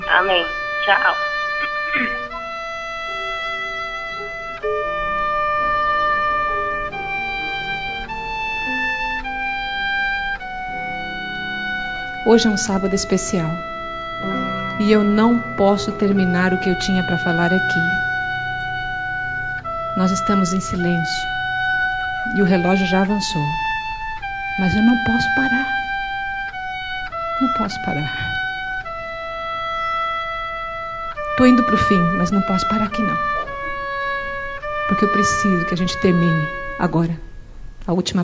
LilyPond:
\new Staff \with { instrumentName = "oboe" } { \time 4/4 \tempo 4 = 52 d''2 e''2 | d''2 g''4 a''4 | g''4 fis''2 e''4~ | e''2 fis''2~ |
fis''4 e''4 fis''4. g''8 | a''4 g''2 fis''8 e''8 | fis''4 e''2 d''4 | e''8 d''8 cis''4 d''4 cis''4 | }